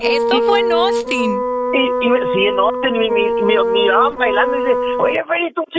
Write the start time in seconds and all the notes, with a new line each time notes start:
0.00 A#3
1.03 B3
3.07 A#3
4.15 B3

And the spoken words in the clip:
Esto Sí. fue en Austin. Y, y me- sí, Austin, mi, mi, mi, miraban bailando y dice, oye, Freddy, tú